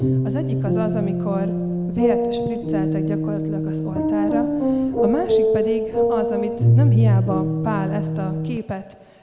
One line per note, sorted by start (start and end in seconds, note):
0.00 0.65 C3
0.65 1.97 F3
1.98 2.62 A#3
2.62 3.94 D#3
3.94 4.27 D#4
4.28 4.59 D4
4.59 4.92 C4
4.95 5.26 A#3
5.26 5.92 A3
5.93 6.59 A#3
6.60 7.26 A#2
7.26 8.57 D#3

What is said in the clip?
Az egyik az az, amikor vért spricceltek gyakorlatilag az oltára, a másik pedig az, amit nem hiába Pál ezt a képet